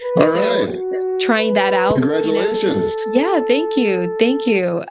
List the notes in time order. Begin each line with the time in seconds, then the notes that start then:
0.00 B4
0.67 F#4
1.35 B4
1.98 A4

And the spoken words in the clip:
All so right trying that out. Congratulations. You know? Yeah, thank you. Thank you.